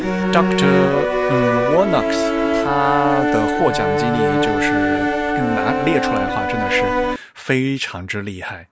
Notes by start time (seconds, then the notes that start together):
0.00 F#3 F#4 A#4 C#5
0.89 B3 B4 D5
1.77 C#4 E4 A4 E5
2.64 D4 F#5
3.58 D3
4.47 D4
5.37 C4
6.28 B3 B4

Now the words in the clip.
Dr. 嗯 Warnock 他的获奖经历就是。拿列出来的话，真的是非常之厉害。